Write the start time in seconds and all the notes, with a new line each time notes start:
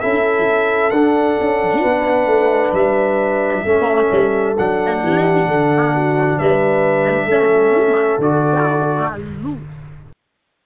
0.00 C#4 E4 A4 E5
0.90 D4 F#5
1.40 C#4
1.81 B3 B4
2.26 A3
2.72 G3 E5
3.64 A3 C#4 A4
4.11 G3
4.57 F#3 D4 F#5
5.02 E3 G4
5.47 D3 A4
5.93 F#4
6.38 G3 B4 E5
7.26 A3 C#4 A4
8.18 D3 F#4 D5